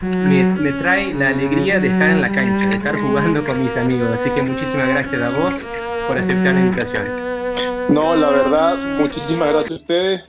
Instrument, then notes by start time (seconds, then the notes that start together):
cello
0.01 F#3
0.56 C#4
1.13 C#3
1.68 F#3
2.24 G3
2.81 G#3
3.36 A#3
3.90 B3
4.47 C4
5.04 C#4
5.61 A#3
6.17 F#3
6.75 B3
8.03 C4
8.55 C#4
9.10 A#3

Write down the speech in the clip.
me, trae la alegría de estar en la cancha, de estar jugando con mis amigos. Así que muchísimas gracias a vos por aceptar la invitación. No, la verdad, muchísimas gracias a ustedes.